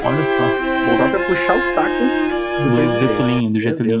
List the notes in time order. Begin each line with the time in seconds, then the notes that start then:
0.00 E4 G4 C5 G5
0.57 C4 E4
1.13 F4 G#5
1.73 D#4
2.30 A#3 D5